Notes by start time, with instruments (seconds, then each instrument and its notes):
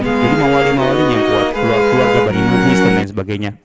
0.00 cello G#3, viola B3, violin G#4 F5
0.41 cello A#3, viola C#4
0.77 cello B3, viola D#4, violin F#4 D#5
1.20 cello A#3
1.52 cello G#3, viola G#4, violin B4 F5
2.28 cello F#3, viola C#4, violin A#4 F#5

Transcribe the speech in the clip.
Hmm. jadi Mawali Mawali yang kuat keluar keluarga Bani Mughis dan lain sebagainya.